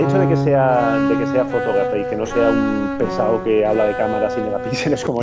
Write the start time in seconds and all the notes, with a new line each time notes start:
0.00 C#3
0.74 C#4
1.49 B3
2.29 C#4
3.00 F#3
3.72 B3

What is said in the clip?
hecho de que sea, de que sea fotógrafa y que no sea un pesado que habla de cámaras y megapíxeles como